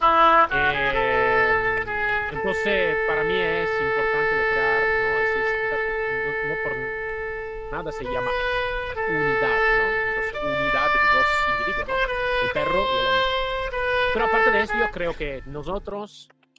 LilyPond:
\new Staff \with { instrumentName = "oboe" } { \time 4/4 \tempo 4 = 129 e'4 fis'8 gis'8 a'2 | gis'4 a'2.~ | a'1~ | a'1~ |
a'4~ a'16 b'2 a'8.~ | a'2~ a'16 d''4.~ d''16~ | d''4. c''8 b'4 c''4~ | c''4. b'4 a'4 gis'8 | }